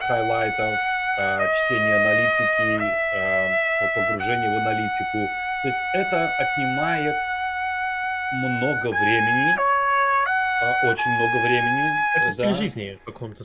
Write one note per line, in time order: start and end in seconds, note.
0.00 1.39 F#5
1.39 2.78 D#5
2.78 4.18 E5
4.19 8.90 F#5
8.90 9.57 G#5
9.57 10.25 C#5
10.25 10.95 F#5
10.96 12.36 G#5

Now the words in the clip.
хайлайтов, а, чтение аналитики, погружение в аналитику. То есть это отнимает много времени, очень много времени. Это стиль да. жизни в каком-то